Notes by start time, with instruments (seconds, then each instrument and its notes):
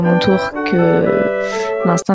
0.00 tuba B3, trombone D4, horn B4, trumpet G5
0.28 tuba C#4, trombone E4
0.51 tuba D4, trombone F#4, horn A4, trumpet F#5
0.77 tuba F#3, trombone A4, horn D5
1.03 tuba G3, trombone B4, trumpet E5
1.50 tuba A3, trombone A4, horn C#5
1.80 trombone G4